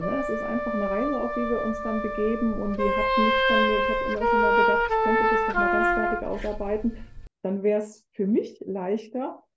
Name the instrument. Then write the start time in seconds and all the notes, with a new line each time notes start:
oboe
0.00 D5
2.77 C5
4.20 A#4
4.89 A4
5.53 F4